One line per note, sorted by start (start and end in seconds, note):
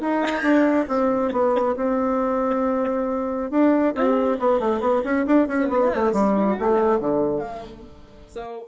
0.00 0.42 D#4
0.42 0.86 D4
0.88 1.31 C4
1.31 1.75 B3
1.76 3.50 C4
3.50 3.94 D4
3.94 4.38 C4
4.39 4.59 B3
4.59 4.80 A3
4.80 5.02 B3
5.03 5.25 C#4
5.26 5.47 D4
5.47 5.69 C#4
5.69 5.90 B3
5.94 6.13 A3
6.13 6.56 G3
6.59 6.99 A3
6.99 7.43 D3